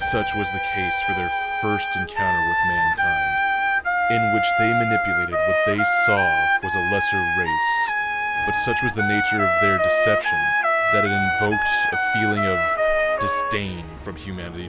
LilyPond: \new Staff \with { instrumentName = "trumpet" } { \time 4/4 \tempo 4 = 141 g''1~ | g''4 a''2 g''4~ | g''4 f''2.~ | f''8 dis''4 f''4 g''4 gis''8~ |
gis''4. ais''4 gis''4.~ | gis''4 fis''4 e''4 dis''4 | gis''4 e''4 fis''4 gis''4 | fis''4 e''4 dis''4 cis''4 | }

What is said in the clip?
such was the case for their first encounter with mankind, in which they manipulated what they saw was a lesser race. But such was the nature of their deception that it invoked a feeling of disdain from humanity